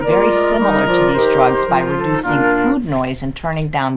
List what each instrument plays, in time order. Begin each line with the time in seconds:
0.00 bassoon A#3, oboe A#4, flute D5
0.07 clarinet F4
0.33 bassoon G#3
0.58 bassoon G3, clarinet D#4, flute D#5
0.85 bassoon F3, clarinet F4, flute D5
1.12 bassoon D#3, clarinet G4, flute C5
1.67 bassoon F3, clarinet F4
1.97 oboe A4
2.08 clarinet D#4
2.22 bassoon A#2, clarinet D4, oboe F4, flute A#4